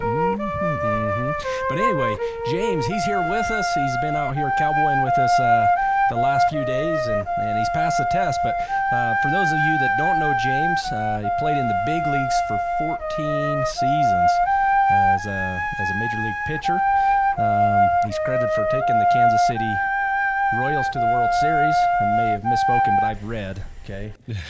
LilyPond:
\new Staff \with { instrumentName = "flute" } { \time 4/4 \tempo 4 = 83 ais'8 d''4. c''4 ais'4 | f''2 g''4 f''4 | g''8 f''8 dis''4 f''2 | g''2. fis''8 f''8~ |
f''2 dis''4 f''4 | g''4 gis''2 g''4 | f''4 dis''4 f''4 g''4~ | g''4 f''2 g''4 | }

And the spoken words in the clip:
Mm-hmm. Mm-hmm. But anyway, James, he's here with us. He's been out here cowboying with us uh, the last few days, and, and he's passed the test. But uh, for those of you that don't know James, uh, he played in the big leagues for 14 seasons as a, as a major league pitcher. Um, he's credited for taking the Kansas City Royals to the World Series. I may have misspoken, but I've read, okay,